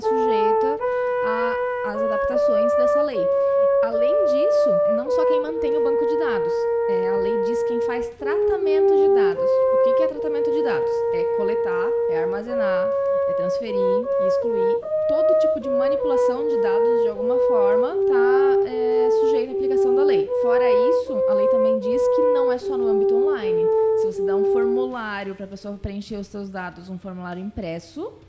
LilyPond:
\new Staff \with { instrumentName = "horn" } { \time 4/4 \tempo 4 = 77 a'4 b'4. cis''8 d''4 | cis''4 d''4. b'8 ais'4~ | ais'2~ ais'8 gis'8 g'4 | c''4 ais'2. |
cis''4. b'8 cis''8 ais'8 dis''4 | cis''8 b'8 ais'4 b'4 g'4 | a'4 g'4 b'4 c''4 | b'4 g'4 a'4 g'4 | }